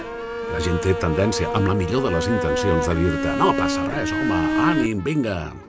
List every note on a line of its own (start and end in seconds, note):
0.00 1.94 A#3
1.94 2.90 B3
2.92 3.88 C#4
3.92 4.86 D#4